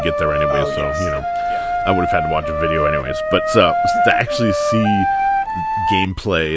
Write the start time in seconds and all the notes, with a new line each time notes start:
0.00 D5
0.59 D#5
1.20 F5
2.42 D5
3.03 D#5
3.61 F5
4.25 D5
4.83 G5
5.44 A5